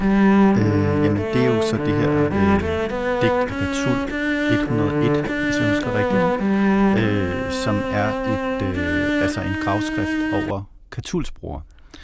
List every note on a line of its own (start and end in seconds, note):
0.00 0.58 G3
0.58 1.16 D3
1.17 1.75 A3
1.76 2.31 D3
2.31 2.60 G3
2.61 2.89 A3
2.89 3.48 B3
3.49 4.07 C#4
4.10 4.65 D4
4.65 5.24 D3
5.28 5.82 D4
5.82 6.39 B3
6.39 6.97 G3
7.00 8.74 C4
8.74 9.32 D4
9.32 10.49 D#4